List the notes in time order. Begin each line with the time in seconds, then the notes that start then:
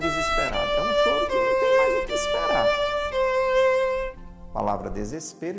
0.00 E5
0.53 D5
1.28 C5
2.09 D5
3.11 C5